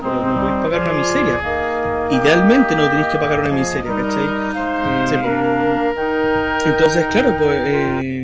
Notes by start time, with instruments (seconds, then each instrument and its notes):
0.00 bassoon G#3, clarinet C4, oboe D#4, flute C5
0.34 bassoon G3
0.70 bassoon F3, clarinet F4, oboe G#4, flute D5
1.41 bassoon D#3, clarinet A#3, flute D#5
2.11 oboe G4
3.49 bassoon F3, oboe G#4
3.83 bassoon G3, clarinet D#4, oboe A#4
4.52 bassoon G#3, oboe C5, flute F5
5.23 bassoon A#3, clarinet D4, oboe A#4
5.94 bassoon D#3, clarinet D#4, flute G5
7.69 clarinet F4